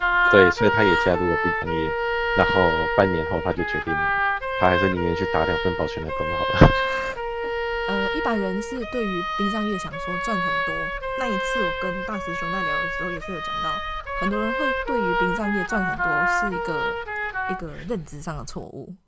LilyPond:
\new Staff \with { instrumentName = "oboe" } { \time 4/4 \tempo 4 = 109 f'4 ais'4 a'4 ais'4~ | ais'2~ ais'8 gis'8 g'4 | c''4 ais'2 c''4~ | c''4 ais'2. |
dis''2 cis''2 | c''2 cis''2 | dis''4. cis''8 c''4 ais'4 | gis'8 fis'8 f'4 ais'4 gis'8 fis'8 | }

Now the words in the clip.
对，所以他也加入了殡葬业。然后半年后，他就决定，他还是宁愿去打两份保全的工好了。呃，一般人是对于殡葬业想说赚很多。那一次我跟大师兄在聊的时候，也是有讲到，很多人会对于殡葬业赚很多是一个一个认知上的错误。